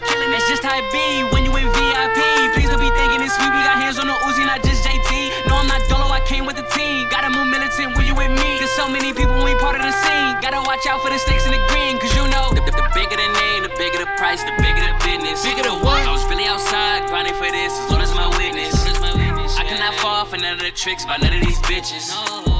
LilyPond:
\new Staff \with { instrumentName = "oboe" } { \time 4/4 \tempo 4 = 92 ais'4 c''4. ais'8 a'4 | ais'4 g'4 d''4 c''4~ | c''2 d''2~ | d''8 c''4. b'4 g'4 |
c''2.~ c''8 d''16 e''16 | d''4 c''8 g'8 gis'4 g'4~ | g'1~ | g'1 | }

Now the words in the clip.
Killing it's just how it be when you in VIP. Please don't be thinking it's sweet. We got hands on the Uzi, not just JT. No, I'm not dolo, I came with the team. Gotta move militant when you with me. Cause so many people when we part of the scene. Gotta watch out for the stakes in the green, cause you know. The, the, the bigger the name, the bigger the price, the bigger the business. Bigger the what? I was really outside grinding for this, as long as my witness. I cannot fall for none of the tricks by none of these bitches.